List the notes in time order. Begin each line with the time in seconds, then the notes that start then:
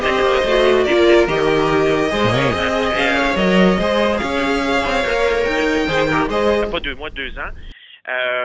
0.00 C4 G4 C5 D#5
0.21 A#3
0.44 A3 F#4
0.84 A#3 F4 A#4 D5
1.27 D#3 G4 D#5
2.09 G#3 G#4 C5
2.29 A#3 C#5
2.52 C4 D#5
2.95 C#4 F5
3.16 C#5
3.36 F#3 A#4 D#5
3.78 G#3 G#4 C5
4.17 C#4 C#5 F5
4.86 C4
5.04 A#3 A#4
5.43 D#4 G5
5.87 D#3 G#4 C5
6.08 G4 A#4
6.28 G#3 G#4 C5 D#5